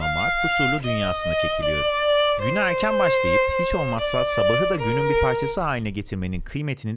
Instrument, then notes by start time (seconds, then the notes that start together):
violin
0.00 F5
0.83 D#5
1.61 D5
2.39 C5
3.98 D5
4.78 A#4